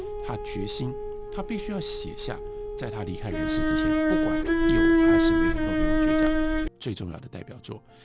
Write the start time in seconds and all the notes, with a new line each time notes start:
0.00 G#4
3.32 D#4
4.46 E4
5.55 D#4